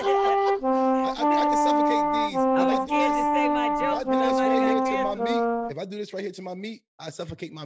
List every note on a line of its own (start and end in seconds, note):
0.00 0.57 G4
0.58 1.15 C4
1.16 2.30 D4
2.30 2.86 C4
2.86 4.00 D4
4.02 5.14 C4
5.14 5.71 A#3